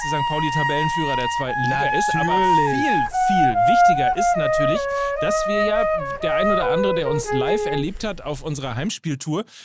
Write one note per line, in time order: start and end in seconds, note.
0.00 1.45 A#5
1.46 2.27 G#5
2.27 2.66 A#5
2.66 3.08 G#5
3.11 3.53 F#5
3.53 3.93 F5
3.93 4.14 F#5
4.15 4.34 F5
4.34 4.75 D#5
4.75 5.16 C#5
5.16 5.98 D#5
5.98 6.18 C#5
6.19 6.61 D#5
6.61 7.02 B4
7.02 7.23 A#4
7.24 7.86 G#4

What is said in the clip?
St. Pauli Tabellenführer der zweiten Liga ist, aber Natürlich. viel, viel wichtiger ist natürlich, dass wir ja, der ein oder andere, der uns live erlebt hat auf unserer Heimspieltour